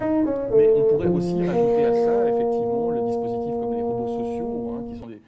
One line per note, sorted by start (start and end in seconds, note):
0.00 0.25 D#4
0.25 0.50 C#4
0.50 1.00 A3
1.03 1.52 F3
1.52 5.02 A#3